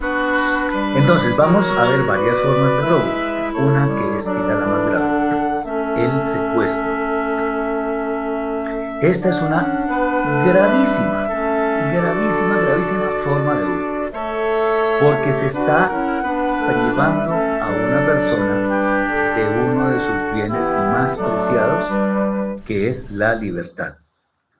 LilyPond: <<
  \new Staff \with { instrumentName = "flute" } { \time 4/4 \tempo 4 = 85 b'2 cis''4 d''4 | e''4 cis''4 d''4 fis''4 | e''1~ | e''4 fis''2 e''4~ |
e''4 d''2. | e''2 fis''2 | e''4 d''4 b'4 a'4~ | a'4 g'4 a'4 b'4 | }
  \new Staff \with { instrumentName = "oboe" } { \time 4/4 fis'4 b'4 ais'4 b'4~ | b'4 a'2.~ | a'1~ | a'2 b'2 |
a'1 | cis''2 b'8 ais'8 b'4~ | b'8 a'2 g'4. | fis'4 e'4 d'2 | }
  \new Staff \with { instrumentName = "clarinet" } { \time 4/4 d'2 fis'2 | e'2 d'2 | cis'1~ | cis'4 d'2. |
cis'4 fis'2. | a'4. g'8 fis'8 e'8 d'4~ | d'8 cis'8 d'2.~ | d'4 b4 a4 g4 | }
  \new Staff \with { instrumentName = "bassoon" } { \time 4/4 b4 g4 fis4 b4 | gis4 a8 g8 fis8 e8 d4 | a1~ | a4 d'8 cis'8 b8 a8 g4 |
a4 d2 d'4 | a2 d'8 cis'8 b8 a8 | g8 a8 fis4 g4 d4~ | d4 e4 fis4 g4 | }
>>